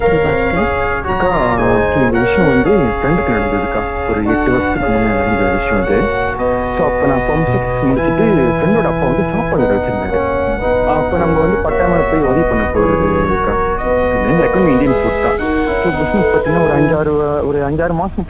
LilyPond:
<<
  \new Staff \with { instrumentName = "trumpet" } { \time 4/4 \tempo 4 = 113 f''2 ais''4 gis''4 | fis''4 f''2. | fis''4 f''2 fis''4 | dis''2. gis''4~ |
gis''2 fis''2~ | fis''2 e''4 dis''4 | cis''2 dis''2 | e''4 fis''2 gis''4 | }
  \new Staff \with { instrumentName = "horn" } { \time 4/4 cis''2. c''4 | cis''1 | a'8 b'8 cis''2. | b'1~ |
b'2. cis''4 | b'4 ais'4 cis''4 b'4~ | b'4 ais'4 b'2~ | b'4 ais'4 b'2 | }
  \new Staff \with { instrumentName = "trombone" } { \time 4/4 ais'4 gis'4 fis'8 f'8 dis'4 | ais'4 gis'2. | fis'4 gis'2 fis'4~ | fis'2. e'4~ |
e'2 dis'4 cis'4 | dis'4 cis'4 fis'2 | gis'4 fis'2. | gis'4 fis'8 e'8 dis'4 e'4 | }
  \new Staff \with { instrumentName = "tuba" } { \time 4/4 ais8 c'8 cis'4 fis4 gis4 | ais8 c'8 cis'2. | d'4 cis'2 ais4 | b2 b,4 e4~ |
e2 b4 ais4 | b4 fis4 ais4 b4 | e4 fis4 b4 ais4 | gis4 dis'8 cis'8 b8 a8 gis8 e8 | }
>>